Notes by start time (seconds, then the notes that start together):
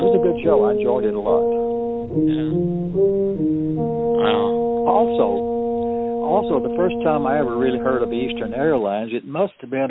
0.00 A#3
0.44 G#3
1.24 A#3
2.12 D#3
2.50 F3
2.93 G3
3.34 D#3
3.76 A#3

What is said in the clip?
It was a good show. I enjoyed it a lot. Yeah. Wow. Also, also the first time I ever really heard of Eastern Airlines, it must have been